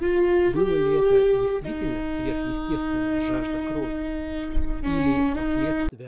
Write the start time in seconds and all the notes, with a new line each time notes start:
0.00 F4
0.55 G4
1.62 D#4
4.82 C#4
5.35 D#4